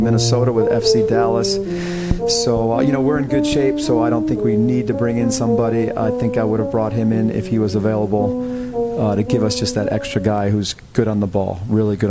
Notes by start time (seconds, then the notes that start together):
0.00 A#2
0.56 A#3
0.82 A3
1.11 G3
1.65 F3
2.18 A#3
2.72 C4
3.29 D4
3.83 D#4
4.34 G#3
4.91 C#4
5.19 C4
5.45 A#3
6.00 B3
6.56 C#4
7.10 F#3
8.18 B3
8.72 A#3
9.26 B3
9.80 C#4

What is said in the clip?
Minnesota with FC Dallas. So, uh, you know, we're in good shape, so I don't think we need to bring in somebody. I think I would have brought him in if he was available. Uh, to give us just that extra guy who's good on the ball, really good